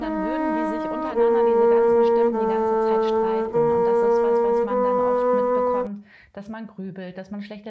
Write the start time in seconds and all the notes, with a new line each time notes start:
0.00 D#4
1.14 A#3
2.31 A3
3.51 A#3
4.67 B3